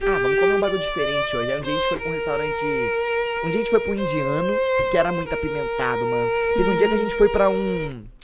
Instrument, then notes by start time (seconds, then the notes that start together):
violin
0.00 G4
0.63 D5
1.64 C5
1.98 A#4
3.97 C5
5.25 A#4